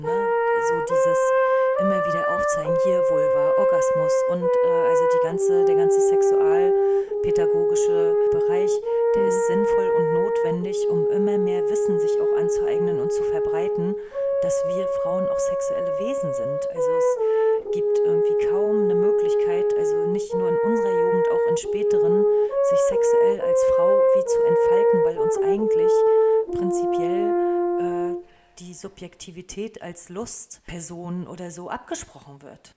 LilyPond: \new Staff \with { instrumentName = "horn" } { \time 4/4 \tempo 4 = 68 ais'4 c''4 d''4 c''4~ | c''4 b'4 g'2 | gis'2 ais'2 | gis'1 |
cis''2. b'8 a'8 | gis'2. ais'4~ | ais'8 gis'4 cis''8 ais'8 c''4 ais'8~ | ais'8 a'16 g'16 a'4 f'2 | }